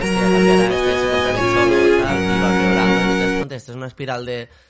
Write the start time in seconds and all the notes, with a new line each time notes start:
0.00 F#3 F#4 A#4 A#5
0.67 B3 D#5 G#5
1.36 C#4 F4 C#5
1.69 G#4
2.05 F#3 C#4 A#4 F#5